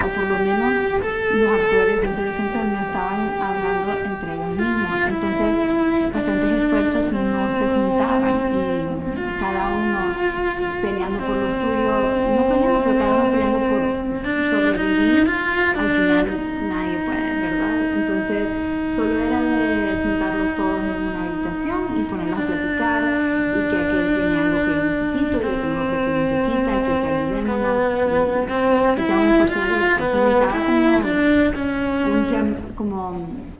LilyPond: \new Staff \with { instrumentName = "cello" } { \time 4/4 \tempo 4 = 59 g'4 a'4 g'2~ | g'8 f'8 e'4 d'4 c'4~ | c'4 f'2 c'4~ | c'2 d'8 dis'8 f'8 d'8 |
dis'1~ | dis'2 d'2~ | d'4 c'2 b4 | c'8 e'8 f'8 b8 e'8 d'8 cis'4 | }